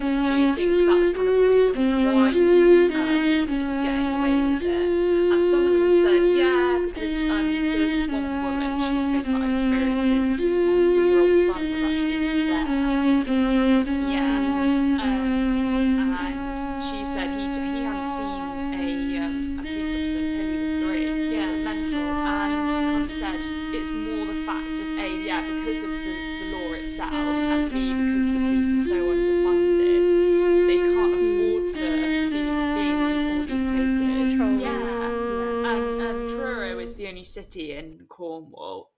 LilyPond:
\new Staff \with { instrumentName = "viola" } { \time 4/4 \tempo 4 = 52 cis'8 f'8 fis'8 c'8 f'8 dis'8 cis'4 | f'2 dis'4 cis'4 | c'4 f'4 dis'4 cis'8 c'8 | cis'4 c'4 cis'2~ |
cis'4 dis'2 d'4 | dis'2.~ dis'8 d'8 | c'4 f'2~ f'8 dis'8 | d'4 c'4 ais2 | }